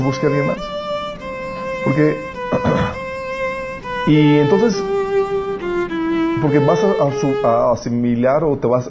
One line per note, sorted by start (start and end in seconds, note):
0.00 0.57 C5
0.57 1.16 D5
1.20 2.34 C5
2.34 2.92 B4
2.92 3.80 C5
3.83 4.12 B4
4.13 4.71 A4
4.71 5.59 G4
5.60 5.89 F4
5.89 6.47 E4
6.47 7.06 A4
7.09 7.67 G#4